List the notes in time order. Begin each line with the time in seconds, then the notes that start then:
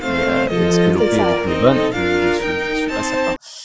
0.00 A3 C4 C5 F5
0.47 F3 F4 A4 D#5
0.95 A#3 A#4 D5
1.45 C4 D#4 D#5
1.72 A4
1.91 D4 F4 A#4 F5
2.41 D#4 G5
2.88 C4 C5 A5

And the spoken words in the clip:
Et, euh, est-ce que l'OP du coup est bonne? Je, je suis je suis pas certain.